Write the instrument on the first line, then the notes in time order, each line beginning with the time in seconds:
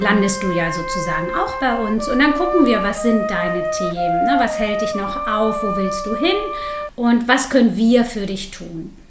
flute
0.00 C5
1.97 D5
2.94 D#5
3.95 F5
4.44 D#5
4.93 D5